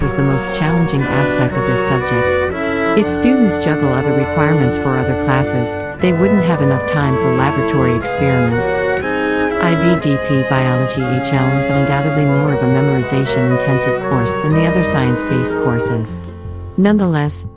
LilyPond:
<<
  \new Staff \with { instrumentName = "trumpet" } { \time 4/4 \tempo 4 = 120 cis''2 b'4 cis''4 | d''4 e''4 fis''2~ | fis''1 | e''4 d''4 cis''2 |
f''4 fis''4 gis''4 e''4 | dis''2 f''2~ | f''4 fis''4. e''8 dis''4 | cis''4 dis''4 b'4 ais'4 | }
  \new Staff \with { instrumentName = "horn" } { \time 4/4 fis'2. ais'4 | b'4 a'2.~ | a'1 | b'2 a'2 |
b'4 cis''4 gis'4. ais'8 | c''2 cis''2~ | cis''2 b'8 cis''4 b'8 | ais'2~ ais'8 gis'4 g'8 | }
  \new Staff \with { instrumentName = "cello" } { \time 4/4 ais2 d'4 fis'4~ | fis'4 e'4 d'2~ | d'1 | b2 e'2 |
gis'4 fis'4 dis'4 e'4 | gis'1~ | gis'4 fis'2.~ | fis'4 dis'2. | }
  \new Staff \with { instrumentName = "bassoon" } { \time 4/4 fis2 b,4 fis4 | b4 cis'4 d'2 | d2 d'2 | gis2 a2 |
gis4 ais4 c'4 cis'4 | gis2 cis'2~ | cis'8 b8 ais4 gis8 ais8 b4 | fis4 g4 gis4 dis4 | }
>>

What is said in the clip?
was the most challenging aspect of this subject. If students juggle other requirements for other classes, they wouldn't have enough time for laboratory experiments. IBDP Biology HL is undoubtedly more of a memorization intensive course than the other science based courses. Nonetheless,